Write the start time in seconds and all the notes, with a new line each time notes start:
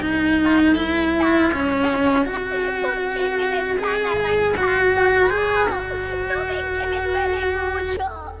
0.00 D#4
0.75 E4
1.53 C#4
2.25 F#4
3.78 G#4
4.56 F#4
5.30 G#4
5.69 F#4